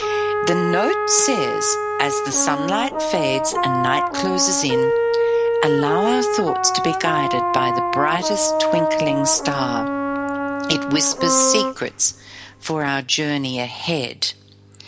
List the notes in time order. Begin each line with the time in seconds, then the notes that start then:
0.00 G#4
2.33 C#4
2.93 D#4
3.54 F4
4.11 C#4
4.68 A#4
5.85 G#4
6.45 F#4
7.03 F4
8.20 D#4
9.39 C#4
11.16 C4